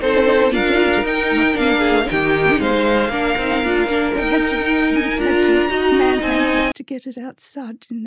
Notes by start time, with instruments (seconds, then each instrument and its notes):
0.00 cello C4, viola D#4, violin A4 C5
0.51 cello D4, viola F4, violin A#4 F5
1.03 cello D#4, viola D#4, violin G5
1.52 cello A#3, viola D4, violin F5
1.78 violin G#4
2.05 cello D#3, viola D#4, violin G4 G5
2.59 cello G#3, violin C5 F5
3.08 cello A#3, viola D4, violin A#4
3.37 cello C4, viola D#4
3.63 cello D4, viola F4
3.86 cello A#3, viola D4
4.16 viola D#4, cello D#4, violin G5
4.94 violin G#5
5.17 cello D4, viola F4, violin A#5
5.68 cello D#4, viola F#4, violin D#5
6.18 cello C4, viola D#4, violin G#5